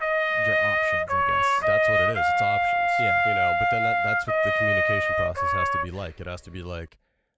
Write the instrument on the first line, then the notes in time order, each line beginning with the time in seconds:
trumpet
0.00 D#5
1.08 C#5
1.61 D#5
2.14 F5
4.26 D#5
5.35 C#5